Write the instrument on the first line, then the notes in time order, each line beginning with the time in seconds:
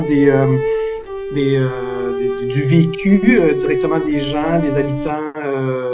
viola
0.00 A4
1.05 G4
3.07 F#4
4.11 D4